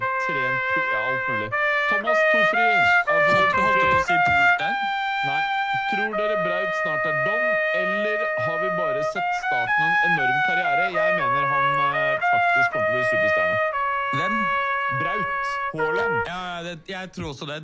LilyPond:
\new Staff \with { instrumentName = "trumpet" } { \time 4/4 \tempo 4 = 118 c''2. d''4 | dis''4 f''4 d''4 c''4 | f''4 g''2. | dis''1~ |
dis''2 f''8 fis''8 gis''4 | fis''4 f''8 dis''8 cis''4. dis''8 | f''4 dis''2 cis''4~ | cis''2. ais'4 | }